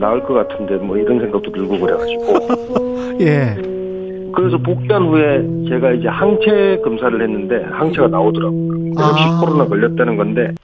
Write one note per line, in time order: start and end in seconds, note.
0.00 0.89 C#4
0.89 1.77 G#3
1.79 2.68 A#3
2.68 3.54 B3
3.54 4.42 F#3
4.42 5.29 B2
5.29 6.17 E3
6.18 7.03 A3
7.03 7.92 F#3
7.96 10.57 E3